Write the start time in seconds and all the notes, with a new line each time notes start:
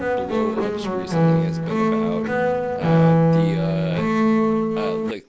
0.00 B3
0.29 A3
0.60 G#3
0.84 F#3
1.11 E3
1.69 A3
2.27 B3
2.82 E3
3.96 A3